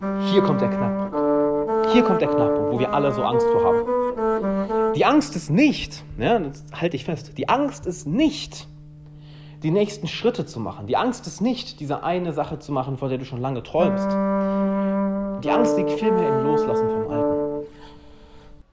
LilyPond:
\new Staff \with { instrumentName = "bassoon" } { \time 4/4 \tempo 4 = 109 g2 d4 a4 | d4 gis4 ais4 b8 a8 | g8 a8 d2.~ | d1~ |
d1~ | d1~ | d4 g2. | d4 a2 d4 | }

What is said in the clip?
hier kommt der Knackpunkt. Hier kommt der Knackpunkt, wo wir alle so Angst vor haben. Die Angst ist nicht, ja, das halte ich fest, die Angst ist nicht, die nächsten Schritte zu machen. Die Angst ist nicht, diese eine Sache zu machen, von der du schon lange träumst. Die Angst liegt vielmehr im Loslassen vom Alten.